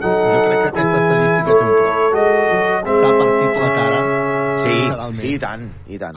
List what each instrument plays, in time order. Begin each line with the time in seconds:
0.00 tuba F#3, trombone D#4, horn A4, trumpet F#5
0.72 tuba E3, trombone E4, horn G#4, trumpet G#5
1.43 tuba A3, horn A4, trumpet C#5
2.11 tuba G#3, trombone F#4, trumpet D#5
2.50 tuba F#3
2.83 tuba G#3, trombone C4, horn G#4, trumpet E5
3.56 tuba C#3, trombone C#4